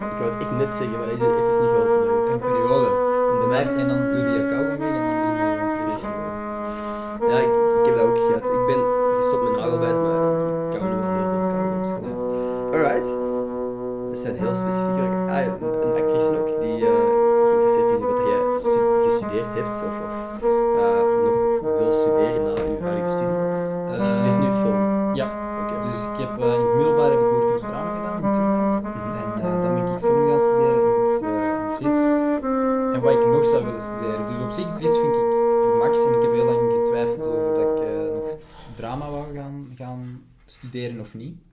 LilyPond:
\new Staff \with { instrumentName = "bassoon" } { \time 4/4 \tempo 4 = 50 gis4 ais4 b4 cis'4 | dis'4 gis4 ais4 b4 | e4 fis4 b,2 | fis4 dis4 ais4 b8 ais8 |
gis4 ais4 dis4 f4 | g4 gis4 ais4 gis8 g8 | gis8 f8 ais4 dis'8 d'8 c'8 ais8 | gis4 ais2 dis4 | }